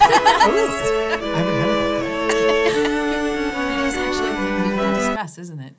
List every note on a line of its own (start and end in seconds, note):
0.00 0.20 E4
0.00 0.81 G#4
0.00 0.41 B4
0.00 1.20 E5
0.21 0.29 D4
0.29 0.39 E4
0.39 0.79 C#4
0.39 1.22 C#5
0.81 1.22 A3
0.81 1.20 A4
1.20 2.02 G#3
1.20 2.72 E4
1.20 2.03 B4
1.20 2.01 D5
2.01 2.73 A3
2.01 3.52 A4
2.01 2.72 C#5
2.73 3.33 D4
2.73 3.53 D4
2.73 4.76 F#5
3.35 3.53 C#4
3.52 3.72 B3
3.52 3.92 C#4
3.52 3.93 C#5
3.72 3.92 A#3
3.92 4.16 B3
3.92 4.73 D4
3.92 4.34 F#4
4.16 4.36 A3
4.34 5.16 G3
4.34 5.15 B4
4.77 4.96 C#4
4.77 5.16 E5
4.96 5.16 B3